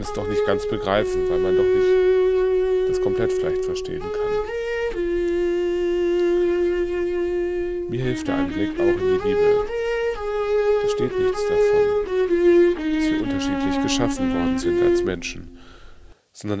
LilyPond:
\new Staff \with { instrumentName = "viola" } { \time 4/4 \tempo 4 = 127 gis'2 fis'2~ | fis'1~ | fis'8 gis'4 ais'4 f'4.~ | f'1~ |
f'4 dis'8 cis'8 dis'8 f'8 fis'8 gis'8~ | gis'8 ais'4 gis'2 fis'8 | gis'4. fis'8 f'4 dis'4 | cis'2 c'4 f'4 | }